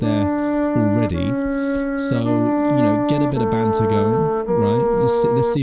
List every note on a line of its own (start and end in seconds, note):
0.00 1.11 D4
1.12 2.23 C#4
2.23 3.34 D4
3.34 4.45 A3
4.45 5.57 A#3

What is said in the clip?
there already. So, you know, get a bit of banter going, right? See, let's see